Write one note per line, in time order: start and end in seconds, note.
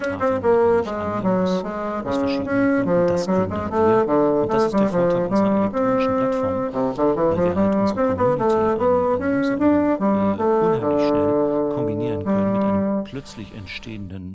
0.00 0.17 C#4
0.19 0.40 C4
0.42 0.83 A#3
0.85 1.22 G#3
1.22 1.62 F#3
1.62 2.03 G#3
2.04 2.44 C#3
2.45 2.85 C#4
2.85 3.26 F3
3.26 3.47 F#3
3.50 3.70 G#3
3.70 4.06 A3
4.06 4.47 D3
4.47 4.68 A3
4.72 4.91 G3
4.91 5.29 F3
5.29 5.70 G3
5.72 6.72 C4
6.72 6.92 C3
6.96 7.15 D3
7.15 7.35 E3
7.35 7.54 F3
7.54 7.95 G3
7.95 8.16 C4
8.17 8.37 B3
8.38 8.77 A3
8.77 9.18 B3
9.18 9.58 C#4
9.58 9.99 D4
9.99 10.37 G3
10.37 10.78 A3
10.80 12.23 D3
12.24 13.06 G3